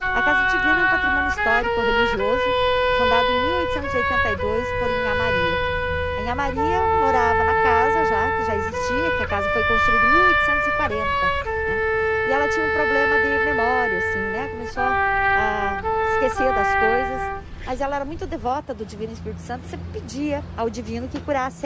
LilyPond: \new Staff \with { instrumentName = "oboe" } { \time 4/4 \tempo 4 = 110 fis'2~ fis'8 gis'8 ais'4 | b'2. cis''4 | b'1 | a'1 |
b'4 d''2. | cis''4 a'2.~ | a'2. g'4~ | g'4 a'4 g'2 | }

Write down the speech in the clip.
A Casa do Divino é um patrimônio histórico religioso fundado em 1882 por Inha Maria. A Inha Maria morava na casa já, que já existia, que a casa foi construída em 1840. Né? E ela tinha um problema de memória, assim, né? Começou a a esquecer das coisas, mas ela era muito devota do Divino Espírito Santo, sempre pedia ao Divino que curasse